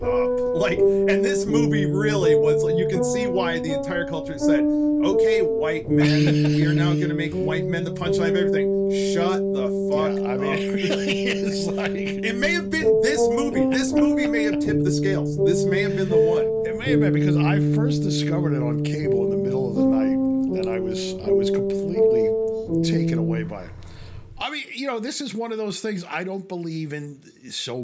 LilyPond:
\new Staff \with { instrumentName = "tuba" } { \time 4/4 \tempo 4 = 82 b4 g4 d4 a4 | b4 cis'4 d'4 a4 | d2 fis4 g4~ | g1~ |
g4. a8 ais8 c'8 d'4 | d4 g4 a4 d4~ | d2 g4 c'4 | fis4 g4 a4 e4 | }